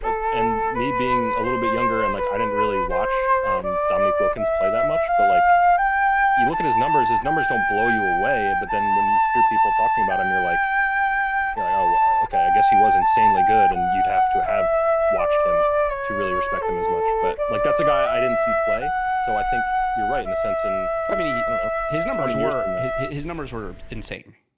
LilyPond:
\new Staff \with { instrumentName = "flute" } { \time 4/4 \tempo 4 = 83 a'4 b'4 c''4 b'4 | c''4 d''4 e''4 f''4 | g''4 a''4 g''2 | a''2 g''2 |
a''4 g''4 a''8 g''8 fis''4 | e''4 d''4 cis''4 a'4 | d''4 e''4 fis''2 | e''1 | }